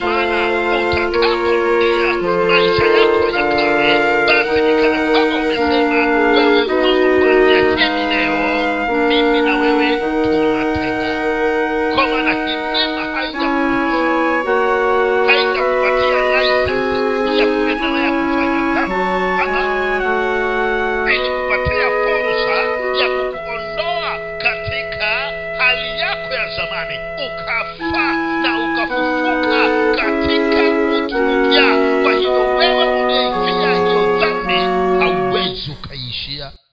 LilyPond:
<<
  \new Staff \with { instrumentName = "trumpet" } { \time 4/4 \tempo 4 = 54 f''4 cis''4 c''4 f''4 | fis''4 f''4 dis''4 f''4~ | f''8 fis''2.~ fis''8 | gis''4 fis''4 e''8 dis''8 gis''4~ |
gis''4 a''8 gis''8 fis''4 dis''4~ | dis''4 e''2.~ | e''4 gis''4 fis''4 e''4 | fis''8 e''8 dis''4 cis''2 | }
  \new Staff \with { instrumentName = "viola" } { \time 4/4 c''4 ais'4 a'4 ais'4~ | ais'4. gis'8 fis'4 b'4 | ais'1 | cis''2 b'4 gis'4 |
cis''2. b'4~ | b'1~ | b'2~ b'8 a'8 gis'4 | fis'2 gis'4 fis'4 | }
  \new Staff \with { instrumentName = "clarinet" } { \time 4/4 f'1 | dis'4 d'4 dis'2 | d'4 dis'2. | e'4 fis'2~ fis'8 dis'8 |
e'4 fis'2~ fis'8 gis'8 | a'8 fis'8 gis'2.~ | gis'4 e'4 dis'4 e'4 | cis'4 b2 ais4 | }
  \new Staff \with { instrumentName = "bassoon" } { \time 4/4 a4 ais4 f8 dis8 d4 | dis4 ais4 b8 ais8 gis4 | ais4 dis2 dis'4 | cis'8 b8 ais4 b4 c'4 |
cis'4 fis8 gis8 a4 b4~ | b4 e2.~ | e2 b4 cis'4 | ais4 b4 f4 fis4 | }
>>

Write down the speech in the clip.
maana utakaporudia maisha yako ya kale basi ni kana kwamba umesema wewe mungu kuanzia hivi leo mimi na wewe tunatengana. Kwa maana hinema haija kuruhusu haijakupatia lisense ya kuendelea kufanya dhambi ilikupatia fursa ya kukuondoa katika hali yako ya zamani ukafaa na ukafufuka katika utu upya. Kwa hivyo wewe uliyeifia hiyo dhambi hauwezi ukaiishia